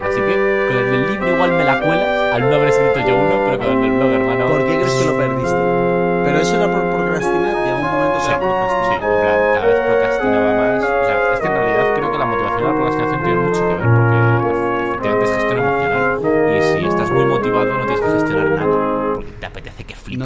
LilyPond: <<
  \new Staff \with { instrumentName = "trumpet" } { \time 4/4 \tempo 4 = 100 d''2 e''8 f''8 g''4 | f''2 e''2~ | e''4 f''2. | gis''2 ais''4 gis''4 |
fis''2 f''4 dis''4 | cis''4 c''2 ais'4 | cis''4 dis''4 f''4 dis''4 | cis''4 c''4 ais'4 gis'4 | }
  \new Staff \with { instrumentName = "horn" } { \time 4/4 b'2 c''4 d''4 | c''4 b'4 g'2~ | g'4 gis'2.~ | gis'4 cis''2 c''4 |
cis''4 dis''4 cis''8 c''8 ais'4~ | ais'2 a'4 f'4~ | f'4 gis'2~ gis'8 g'8 | f'4 dis'8 gis'4 g'8 dis'4 | }
  \new Staff \with { instrumentName = "trombone" } { \time 4/4 g'1 | a'4 d'4 c'2~ | c'1 | cis'8 dis'8 f'4 fis'8 f'8 dis'4 |
ais'4 gis'2 fis'4 | f'4 fis'4 f'8 dis'8 cis'4~ | cis'4 c'4 cis'8 c'8 ais4 | gis8 ais8 c'8. cis'16 dis'8 ais8 c'4 | }
  \new Staff \with { instrumentName = "tuba" } { \time 4/4 g2 c'4 b4 | a4 g4 c'2 | c4 f2. | f'4 cis'4 fis4 gis4 |
ais4 c'4 cis'4 fis8 gis8 | ais4 dis4 f4 ais,4 | ais4 gis4 cis4 dis4 | f8 g8 gis4 dis4 gis4 | }
>>